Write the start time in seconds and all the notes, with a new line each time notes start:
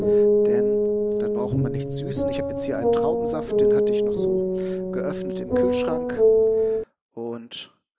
0.00 G#3
1.52 C#3
2.15 C#4
2.82 A#3
3.48 G#3
4.15 F#3
5.51 B3
6.16 A3